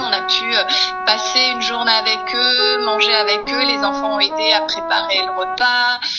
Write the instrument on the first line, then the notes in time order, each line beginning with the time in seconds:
trombone
0.00 F#4
2.58 G#4
3.45 C#4
4.28 D#4
4.69 E4
5.16 F#4